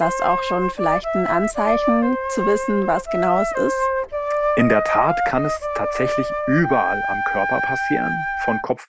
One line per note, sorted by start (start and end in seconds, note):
0.00 0.75 C5
0.76 1.02 D5
1.02 1.53 E5
1.54 2.02 D5
2.02 3.03 C5
3.05 3.54 E5
3.54 4.05 C5
4.11 4.58 D5
4.58 5.07 D#5
5.07 5.32 F5
5.33 5.58 D#5
5.60 6.62 D5
6.62 8.64 G5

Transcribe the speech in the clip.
das auch schon vielleicht ein Anzeichen zu wissen, was genau es ist? In der Tat kann es tatsächlich überall am Körper passieren, von Kopf